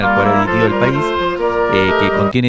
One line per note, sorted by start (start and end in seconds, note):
0.00 0.44 G3
0.00 0.43 A#3
0.00 0.24 F4
0.00 0.47 A#4
0.24 0.46 E4
0.43 0.68 F3
0.43 1.83 F4
0.43 0.69 A4
0.43 1.40 C5
0.69 0.92 G3
0.69 0.92 A#4
0.92 1.17 A3
0.92 1.38 C5
1.19 1.37 F3
1.37 1.83 A#3
1.37 2.31 A#4
1.37 1.87 D5
1.85 2.09 A3
1.85 2.31 G4
1.85 2.31 D#5
2.10 2.31 G3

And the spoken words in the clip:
al cual adhirió el país, eh, que contiene